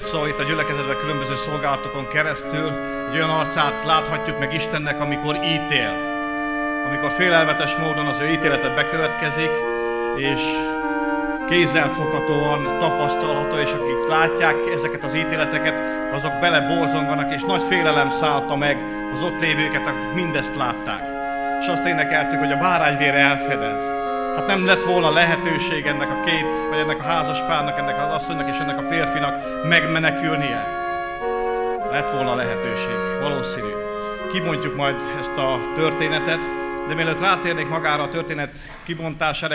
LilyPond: <<
  \new Staff \with { instrumentName = "flute" } { \time 4/4 \tempo 4 = 50 dis''2 e''2 | fis''4 f''2. | gis''8 g''2 f''8 dis''8 cis''8~ | cis''8 dis''4 f''4 g''4 gis''8~ |
gis''4. f''2~ f''8~ | f''8 ais''4 gis''4 fis''8 f''8 fis''8 | f''8 dis''8 f''4 fis''8 f''8 dis''4~ | dis''4 cis''2. | }
  \new Staff \with { instrumentName = "oboe" } { \time 4/4 c''2 cis''2 | d''1~ | d''8 ais'4 c''2 ais'8~ | ais'8 gis'2 ais'4 c''8~ |
c''4. gis'2 cis''8~ | cis''4. c''8 cis''8 dis''8 c''8 cis''8 | d''8 dis''8 cis''4. c''8 cis''4 | c''4 gis'2. | }
  \new Staff \with { instrumentName = "clarinet" } { \time 4/4 gis'2. a'4~ | a'2. ais'4 | f'8 dis'2 f'4.~ | f'8 dis'4 cis'2 dis'8~ |
dis'4. cis'2 gis'8~ | gis'8 fis'8 f'8 dis'4 gis'4.~ | gis'2 fis'8 gis'8 ais'4 | gis'8 fis'8 f'2. | }
  \new Staff \with { instrumentName = "bassoon" } { \time 4/4 gis2 cis'4 a4 | d'2.~ d'8 ais8~ | ais8 dis'8 d'8 c'8 ais8 a4 ais8~ | ais8 c'4 cis'4 ais4 gis8~ |
gis4. cis4 cis'4. | c'8 ais8 fis8 gis8 ais8 c'8 gis8 cis'8~ | cis'8 c'8 cis'8 f'8 ais8 gis8 fis4 | gis4 cis2. | }
>>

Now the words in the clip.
szó itt a gyülekezetben különböző szolgálatokon keresztül. Egy olyan arcát láthatjuk meg Istennek, amikor ítél. Amikor félelmetes módon az ő ítélete bekövetkezik, és kézzelfoghatóan tapasztalható, és akik látják ezeket az ítéleteket, azok beleborzonganak, és nagy félelem szállta meg az ott lévőket, akik mindezt látták. És azt énekeltük, hogy a bárányvére elfedez. Hát nem lett volna lehetőség ennek a két, vagy ennek a házaspárnak, ennek az asszonynak és ennek a férfinak megmenekülnie. Lett volna lehetőség, valószínű. Kibontjuk majd ezt a történetet, de mielőtt rátérnék magára a történet kibontására,